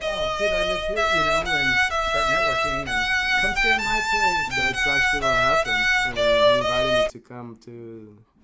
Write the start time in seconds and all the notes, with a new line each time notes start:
0.01 D#5
0.96 E5
1.45 F#5
1.90 E5
2.86 F#5
3.55 G5
3.78 A5
4.50 G5
4.73 F#5
5.21 E5
5.64 F#5
6.15 D5
6.61 D#5